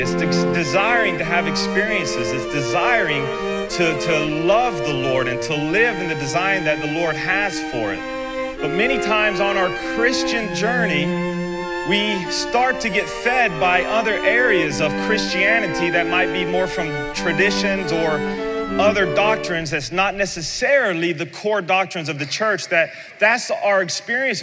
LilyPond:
<<
  \new Staff \with { instrumentName = "violin" } { \time 4/4 \tempo 4 = 98 f'4 c''4 dis''2 | d''4 dis''4 f''8 dis''8 d''4~ | d''4 g''2.~ | g''2 f''4 g''4~ |
g''8 gis''4. a''2~ | a''4 ais''4 a''2 | g''2. fis''4 | g''8 fis''16 g''16 fis''4 e''4 d''4 | }
  \new Staff \with { instrumentName = "violin" } { \time 4/4 c'4 f'4 ais'4 c''4 | ais'2 c''4 ais'4~ | ais'1~ | ais'4 c''4 gis'4 cis''4 |
c''1 | d''2 dis''4 d''8 c''8 | b'4 c''8 ais'8 a'2 | b'4 a'4. g'8 fis'4 | }
  \new Staff \with { instrumentName = "viola" } { \time 4/4 a4 c'4 g'4 f'4~ | f'4 g'4 f'2~ | f'4 dis'2.~ | dis'2 f'2 |
e'4 f'2.~ | f'4 g'2 fis'4 | d'4 e'2 d'4~ | d'2 cis'4 a4 | }
  \new Staff \with { instrumentName = "cello" } { \time 4/4 f4 a4 g4 a4 | ais4 a8 g8 a4 ais4 | ais,4 dis2. | dis'4 c'4 cis'8 c'8 ais4 |
c'4 f2 f'8 e'8 | d'8 c'8 ais4 c'4 d'4 | g4 c'4 cis'4 d'4 | g4 a8 g8 a8 g,8 d4 | }
>>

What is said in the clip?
It's de- desiring to have experiences. It's desiring to, to love the Lord and to live in the design that the Lord has for it. But many times on our Christian journey, we start to get fed by other areas of Christianity that might be more from traditions or other doctrines that's not necessarily the core doctrines of the church that that's our experience